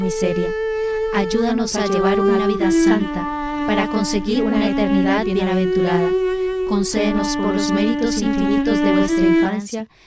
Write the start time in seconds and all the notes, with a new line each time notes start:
0.00 A4
1.74 G4
2.60 E4
3.00 D4
4.34 C#4
5.19 F#4
6.94 D4
8.22 C#4
8.65 D4
9.08 E4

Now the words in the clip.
miseria. Ayúdanos a llevar una vida santa para conseguir una eternidad bienaventurada concédenos por los méritos infinitos de vuestra infancia